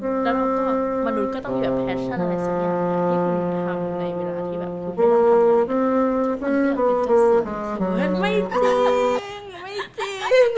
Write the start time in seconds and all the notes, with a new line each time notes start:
0.00 C4
1.45 C3
2.15 F3
4.96 A#3
5.66 C4
6.40 C#4
6.75 B3
7.07 A#3
7.44 G#3
7.78 F#3
8.51 B3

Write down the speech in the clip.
แล้วเราก็ มนุษย์ก็ต้องมีแบบ passion อะไรสักอย่างหนึ่งอะที่คุณทำในเวลาที่แบบคุณไม่ต้องทำงานอะ คนก็อยากเป็นเจ้าสวนไงคุณไม่จริง ไม่จริง